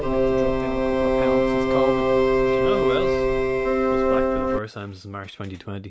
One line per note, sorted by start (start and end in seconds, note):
0.00 3.62 C3
0.00 4.58 G4
0.00 4.58 C5
0.00 4.58 E5
3.62 4.58 C4